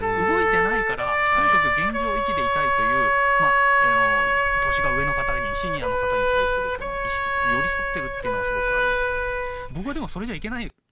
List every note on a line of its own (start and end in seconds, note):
0.00 0.97 A4
0.98 1.92 D5
1.92 5.79 C#5
5.81 6.78 B4
6.80 8.23 C#5
8.23 9.68 B4